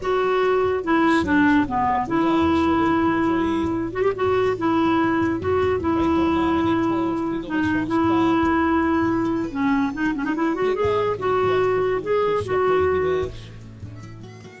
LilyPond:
\new Staff \with { instrumentName = "clarinet" } { \time 4/4 \tempo 4 = 145 fis'2 e'4 d'4 | b4 e'2.~ | e'4. fis'16 g'16 fis'4 e'4~ | e'4 fis'4 e'2~ |
e'2 dis'4 e'4~ | e'2. cis'4 | dis'8 cis'16 dis'16 e'8 fis'8 gis'4 fis'4~ | fis'4 gis'4 fis'2 | }